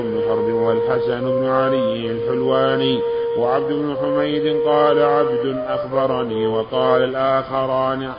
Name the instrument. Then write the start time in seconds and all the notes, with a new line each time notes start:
horn
0.00 A#4
1.18 C5
2.00 A#4
3.91 C5
4.29 A#4
5.49 D#5
5.68 D5
5.89 C5
6.08 A#4
6.27 A4
6.72 A#4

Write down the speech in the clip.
بن حرب والحسن بن علي الحلواني وعبد بن حميد قال عبد أخبرني وقال الآخران